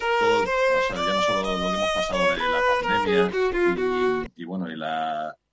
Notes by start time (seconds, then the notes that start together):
0.00 A#4
0.45 C5
0.95 D5
1.43 D#5
2.12 C#5
2.39 B4
2.82 A#4
3.06 G#4
3.32 F#4
3.52 F4
3.77 F#4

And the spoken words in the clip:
todo, o sea, ya no solo lo que hemos pasado de la pandemia y, y bueno, y la